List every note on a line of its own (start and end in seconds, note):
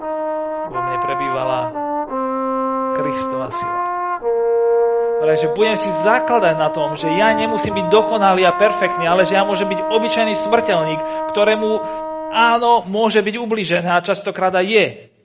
0.00 0.70 D#4
0.74 1.39 F4
1.39 1.72 D#4
1.72 2.07 D4
2.09 3.49 C4
3.51 4.20 F4
4.20 5.58 A#3
5.58 6.98 D#4
6.98 7.67 D4
7.67 8.37 D#4
8.38 9.07 F4
9.10 12.58 D#4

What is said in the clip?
vo mne prebývala Kristova sila že budem si zakladať na tom, že ja nemusím byť dokonalý a perfektný, ale že ja môžem byť obyčajný smrteľník, ktorému áno, môže byť ubližené a častokrát aj je.